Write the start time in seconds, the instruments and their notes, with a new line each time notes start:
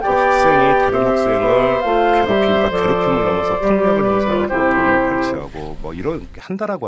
0.00 bassoon B3, clarinet G4, oboe D5, flute G5
0.91 bassoon C4, oboe C5, flute E5
1.40 bassoon B3
1.81 bassoon A3, clarinet F4, flute F5
2.26 bassoon G3, clarinet G4, flute E5
2.70 bassoon F3, clarinet A4, flute D5
3.60 bassoon G3, clarinet G4
4.02 oboe B4
4.27 clarinet F4
4.48 bassoon C3, clarinet E4, oboe G4, flute C5